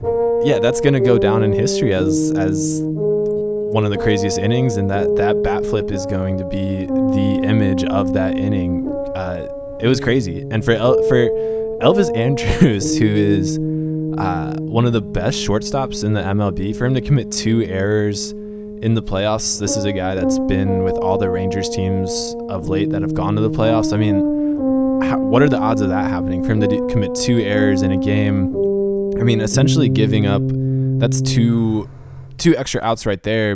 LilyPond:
\new Staff \with { instrumentName = "tuba" } { \time 4/4 \tempo 4 = 61 ais4 g4 dis4 gis4 | ais4 gis4 cis'4 c'4~ | c'4 cis'4 cis4 a4 | ais4 dis2 gis4~ |
gis1 | cis'8 c'8 ais2 dis4 | dis'8 d'8 c'2 b4 | c'4 g4 c2 | }